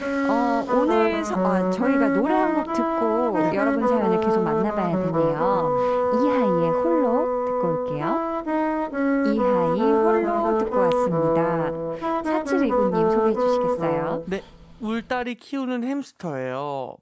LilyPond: \new Staff \with { instrumentName = "bassoon" } { \time 4/4 \tempo 4 = 135 cis'4. b8 a8 gis8 fis4 | cis'4 dis'4 e'4. dis'8 | cis'8 b8 a4. gis8 fis8 e8 | b1~ |
b2 e'4 dis'4 | cis'4 b4 a4 gis8 a8 | b4 e2 e'8 dis'8 | cis'8 b8 a4 b4 e4 | }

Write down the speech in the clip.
어, 오늘 서, 아, 저희가 노래 한 곡 듣고 네. 여러분 사연을 계속 만나봐야 되네요. 음. 이하이의 홀로 듣고 올게요. 이하이 홀로 듣고 왔습니다. 4729님 소개해 주시겠어요? 네. 울딸이 키우는 햄스터예요.